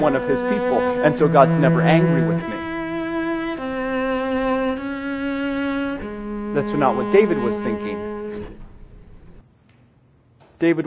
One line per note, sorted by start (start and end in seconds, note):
0.00 1.18 B3
1.18 2.38 E3
2.41 3.58 E4
3.58 4.77 C4
4.77 5.97 C#4
6.01 8.41 G#3